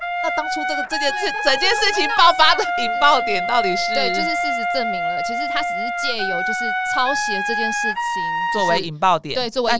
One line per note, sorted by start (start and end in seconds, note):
0.00 0.41 F5
0.41 0.85 F#5
0.90 2.21 G#5
2.21 2.64 F#5
2.64 6.17 F5
6.18 7.05 F#5
7.05 7.93 G#5
7.95 8.79 A#5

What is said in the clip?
那当初这个这件事，整件事情爆发的引爆点到底是？对，就是事实证明了，其实他只是借由就是抄袭这件事情作为引爆点，对，作为引爆点。